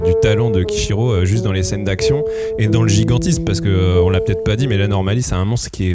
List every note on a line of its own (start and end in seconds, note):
0.00 0.62 A3
0.62 1.27 G#3
1.33 1.98 F#3
1.98 2.63 A3
2.65 3.92 E3
3.92 4.57 A3
4.57 5.20 F#3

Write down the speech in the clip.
du talent de Kishiro juste dans les scènes d'action et dans le gigantisme. Parce que, on l'a peut-être pas dit, mais la Normalie, c'est un monstre qui est